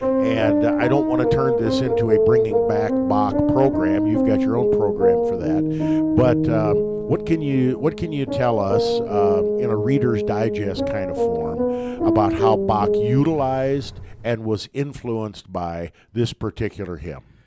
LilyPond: \new Staff \with { instrumentName = "tuba" } { \time 4/4 \tempo 4 = 145 c'4 d'4 dis'4 ais4 | c'8 ais8 a4 ais4 c'4 | d'4 dis'4 c'4 gis4 | ais4 dis4 dis'4 dis4 |
gis1 | cis'4 ais4 gis2~ | gis2 cis'4 ais4 | b4 e'4 g4 gis4 | }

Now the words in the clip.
And I don't want to turn this into a bringing back Bach program. You've got your own program for that, but um, what can you what can you tell us um, in a Reader's Digest kind of form about how Bach utilized and was influenced by this particular hymn?